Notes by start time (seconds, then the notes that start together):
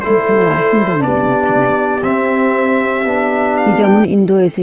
0.00 A3 E4 A4 C5
0.99 B3 D4 G4 D5
2.02 C4 E5
3.04 B3 D4
3.56 F5
3.83 G5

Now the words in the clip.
저서와 행동에 나타나 있다. 이 점은 인도에서